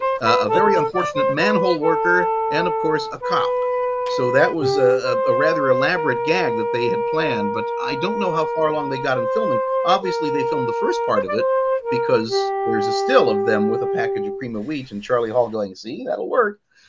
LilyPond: \new Staff \with { instrumentName = "saxophone" } { \time 4/4 \tempo 4 = 132 c''8 b'8 a'4 d''8 c''8 b'4 | a'2. b'4~ | b'2 g'4 c''4~ | c''4 ais'2.~ |
ais'1 | c''2 ais'2~ | ais'8 c''16 d''16 c''4 ais'4 g'4~ | g'1 | }